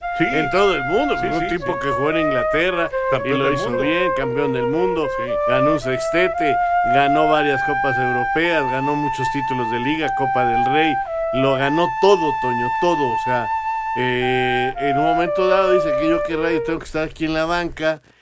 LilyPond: \new Staff \with { instrumentName = "flute" } { \time 4/4 \tempo 4 = 114 f''2. cis''4 | dis''4 cis''8 c''8 cis''4 c''4 | ais'4. c''8 d''4 e''4 | f''2 g''2 |
a''2. g''4~ | g''4 e''4 a''2~ | a''2. g''4 | f''4 d''2 ais'4 | }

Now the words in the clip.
Sí. En todo el mundo, sí, un sí, tipo que jugó en Inglaterra campeón y lo hizo mundo. bien, campeón del mundo, ganó un sextete, ganó varias copas europeas, ganó muchos títulos de liga, Copa del Rey, lo ganó todo, Toño, todo, o sea, eh, en un momento dado dice que yo qué rayo tengo que estar aquí en la banca,